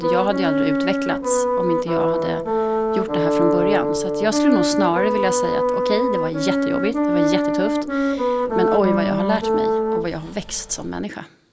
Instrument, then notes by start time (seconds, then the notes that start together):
bassoon
0.00 B3
0.28 C#4
1.22 B3
1.85 E3
2.44 A3
3.06 D3
4.30 D4
4.92 B3
6.31 C#4
6.93 D4
7.86 C#4
8.16 B3
8.49 A3
8.82 G3
9.40 A3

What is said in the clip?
Jag hade ju aldrig utvecklats om inte jag hade gjort det här från början. Så att jag skulle nog snarare vilja säga att okej, okay, det var jättejobbigt, det var jättetufft. Men oj vad jag har lärt mig och vad jag har växt som människa.